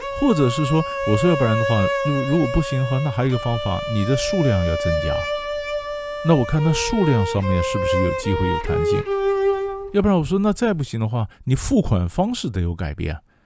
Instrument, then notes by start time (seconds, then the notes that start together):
violin
0.00 C#5
3.30 D5
6.56 A#4
7.41 C5
8.22 A#4
8.66 G#4
9.06 G4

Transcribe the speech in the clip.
或者是说，我说要不然的话，如如果不行的话，那还有一个方法，你的数量要增加。那我看它数量上面是不是有机会有弹性？要不然我说，那再不行的话，你付款方式得有改变，